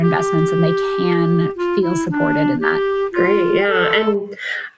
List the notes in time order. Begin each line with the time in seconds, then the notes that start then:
0.00 G4
1.56 F4
1.81 E4
2.08 D4
2.58 G4
3.11 F4
3.66 A4